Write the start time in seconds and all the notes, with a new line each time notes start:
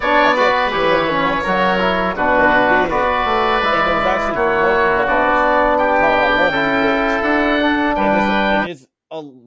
0.00 B3 D4 C#5 D5
0.35 F#4 B4
0.71 E3 G4 C#5
1.08 C#4
1.42 F#3 F#4 A#4
1.79 E4
2.16 B2 D4 F#4 B4
2.88 B3 F#4 B4 D5
3.24 A3
3.61 G#3 E4
4.34 A#3 F#4 C#5
5.07 B3 D4 D5
5.77 G4 G5
6.47 C#4 A4
6.53 E4
7.22 D4 F#5
7.60 D4
7.95 G3 B4 G5